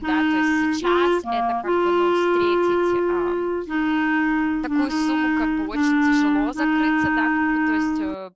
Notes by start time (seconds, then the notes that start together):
0.02 D#4
0.80 F4
1.23 A#3
1.64 F4
3.66 D#4
4.66 D4
4.87 D#4
5.73 D4
6.53 D#4